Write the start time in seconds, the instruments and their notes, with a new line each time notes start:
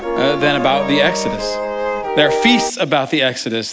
0.00 bassoon A#3, trombone C#4, flute F4, violin C#5
0.38 bassoon G#3
0.68 bassoon G3, trombone D#4, flute A#4
1.37 bassoon G#3, flute G#4, violin C5
2.01 bassoon D#3, flute G4, violin A#4